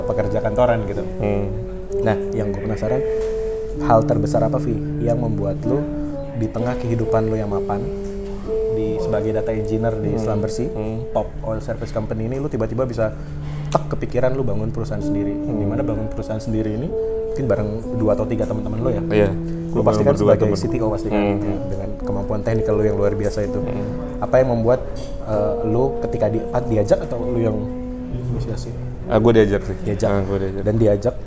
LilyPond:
\new Staff \with { instrumentName = "tuba" } { \time 4/4 \tempo 4 = 64 b4 fis4 g4 a4 | d2 d'8 cis'8 b8 a8 | g4 a2. | d1 |
d'4 cis'4 a4 b4 | e2 e'8 dis'8 cis'8 b8 | a4 b4 cis'4 ais4~ | ais4 b4 b,4 fis4 | }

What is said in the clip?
pekerja kantoran gitu Hmm. nah yang gue penasaran hal terbesar apa Vi yang membuat lo di tengah kehidupan lo yang mapan di sebagai data engineer di Hmm. Islam Bersih top oil service company ini lo tiba-tiba bisa tak kepikiran lo bangun perusahaan sendiri Hmm. di mana bangun perusahaan sendiri ini mungkin bareng dua atau tiga teman-teman lo ya Iya. Gua pasti kan sebagai temen. CTO pasti kan Hmm, ya, dengan kemampuan teknikal lu yang luar biasa itu. Apa yang membuat eh, lu ketika di, ah, diajak atau lu yang inisiasi? Ah, gue diajak sih. Diajak. Ah, gue diajak. Dan diajak